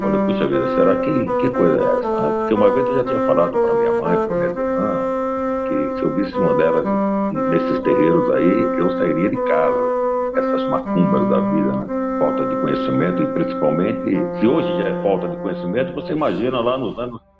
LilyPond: \new Staff \with { instrumentName = "bassoon" } { \time 4/4 \tempo 4 = 119 g4 c'4. b8 c'8 b8 | a4 b4 c'4 ais4 | a8 f8 c'2.~ | c'8 b4 g4 c'4 b8~ |
b8 c'2 b4.~ | b8 c'4 g2 c'8~ | c'1 | f1 | }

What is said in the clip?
Falei, puxa vida, será que, que coisa é essa? Porque uma vez eu já tinha falado para minha mãe, para minhas irmãs, que se eu visse uma delas nesses terreiros aí, eu sairia de casa. Essas macumbas da vida, né? Falta de conhecimento e principalmente, se hoje já é falta de conhecimento, você imagina lá nos anos